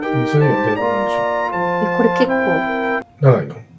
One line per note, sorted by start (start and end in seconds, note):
0.00 0.76 D#4
0.00 0.77 G4
0.00 0.38 A#4
0.00 0.39 G5
0.39 0.75 C5
0.39 0.76 A5
0.75 1.53 A#3
0.75 2.27 F4
0.75 1.50 D5
0.75 1.51 A#5
1.51 2.24 F3
1.51 2.63 C5
1.51 2.27 A5
2.24 2.99 C4
2.24 3.02 E4
2.24 3.02 G5
2.65 3.02 A#4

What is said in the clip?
うそれ読んで終わりでしょ。いや、これ結構長いの？